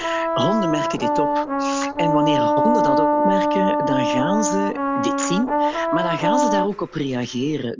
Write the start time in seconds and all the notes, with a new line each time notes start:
0.00 E4
0.98 D4
1.46 C#4
1.95 D4
4.74 C#4
5.48 D4
5.73 E4
6.20 D4